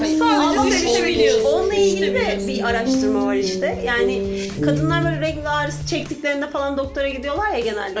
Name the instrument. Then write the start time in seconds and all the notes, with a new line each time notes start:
tuba
0.00 D#4
0.29 D4
0.54 C4
0.84 A#3
1.15 A3
1.71 G3
2.84 C4
3.41 F#3
3.97 G3
4.57 D3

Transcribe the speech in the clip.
hayır. Sadece Ama sevişmek için. Onunla ilgili de bir araştırma var işte. Yani kadınlar böyle regl ağrısı çektiklerinde falan doktora gidiyorlar ya genelde.